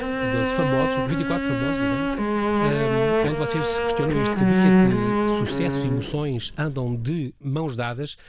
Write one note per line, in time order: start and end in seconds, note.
0.00 1.09 C4
1.10 2.17 C#4
2.17 2.72 G#3
2.72 3.27 A3
3.27 4.09 A#3
4.12 4.36 G#3
4.36 4.91 F#3
4.91 5.46 G#3
5.49 6.03 C#3